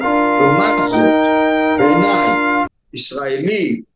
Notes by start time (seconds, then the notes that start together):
0.00 D4 F4 A#4 F5
0.91 D#4 G5
1.76 D4 F4 F5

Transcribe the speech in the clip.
לעומת זאת, בעיניי, ישראלי